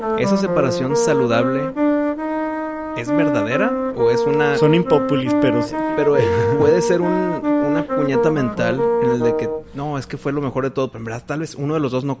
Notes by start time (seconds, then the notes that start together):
0.00 A3
0.21 G3
0.44 F3
0.88 A#3
1.28 C4
1.75 D4
2.16 D#4
3.05 D4
3.49 C4
3.97 A#3
4.84 C4
5.24 D4
5.71 D#4
6.11 A#3
7.00 D#4
7.41 D4
7.88 C4
8.12 A#3
8.34 G#3
8.55 F3
8.76 A#3
9.17 D#3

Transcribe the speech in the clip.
¿Esa separación saludable es verdadera o es una... Son impopulis, pero... Pero eh, puede ser un, una puñeta mental en el de que, no, es que fue lo mejor de todo, pero en verdad tal vez uno de los dos no